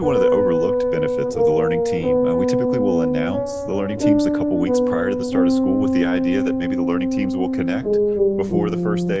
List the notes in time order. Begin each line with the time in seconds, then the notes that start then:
0.01 B3
1.35 A#3
2.02 B3
3.30 C#4
4.00 D4
4.66 B3
5.32 C4
7.84 G#3
8.16 G3
8.50 F3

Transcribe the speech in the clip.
one of the overlooked benefits of the learning team. Uh, we typically will announce the learning teams a couple weeks prior to the start of school with the idea that maybe the learning teams will connect before the first day